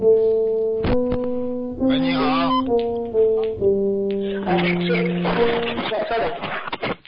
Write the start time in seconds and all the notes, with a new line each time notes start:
0.00 A3
0.87 B3
1.79 C4
2.67 A#3
3.12 A3
3.59 G3
4.46 F3
5.35 A#3